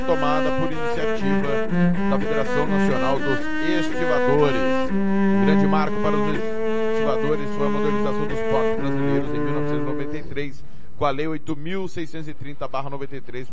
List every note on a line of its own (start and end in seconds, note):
0.00 0.72 C4
0.72 0.96 A#3
0.98 1.20 A3
1.20 1.44 G3
1.45 1.69 A3
1.70 1.94 F3
1.96 2.21 G3
2.24 2.45 A3
2.45 2.67 B3
2.67 2.91 G3
2.91 3.16 C4
3.19 3.41 D4
3.41 3.90 D#4
3.93 4.39 B3
4.39 4.88 C4
4.89 5.85 G3
5.85 6.34 G#3
6.37 7.32 A3
7.32 8.29 G#3
8.31 8.78 A3
8.78 9.24 C#3
9.24 10.21 D3